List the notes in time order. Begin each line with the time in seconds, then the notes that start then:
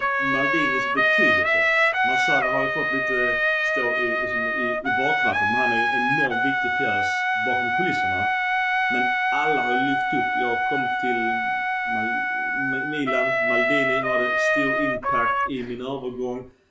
0.00 C#5
0.95 D#5
1.44 E5
1.93 F#5
2.41 D#5
4.84 F#5
5.32 G#5
6.29 F#5
13.06 E5
14.03 D#5
15.03 C#5